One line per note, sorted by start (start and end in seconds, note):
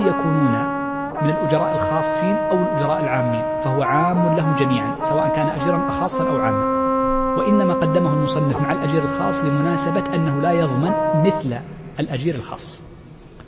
0.00 1.14 C#4
1.15 3.83 D#4
3.83 4.11 F4
4.15 4.41 D#4
4.41 4.98 C#4
5.00 5.56 D#4
5.56 6.10 C#4
6.10 8.53 C4
8.56 10.84 C#4
10.87 11.44 D#4